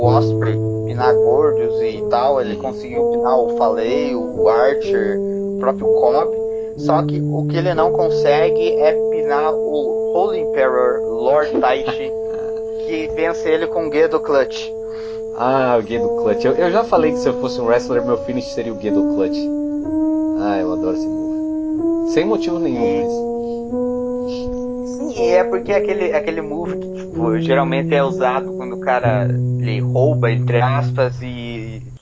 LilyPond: \new Staff \with { instrumentName = "tuba" } { \time 4/4 \tempo 4 = 62 a,4 a4 gis4 ais4 | b8 a8 g4 a4 d4 | a1~ | a1~ |
a8 ais4 b4 cis'4 d'8~ | d'8 dis'2 e'4 ais8~ | ais8 b4. ais8 gis4 fis8 | e4 fis4 b,2 | }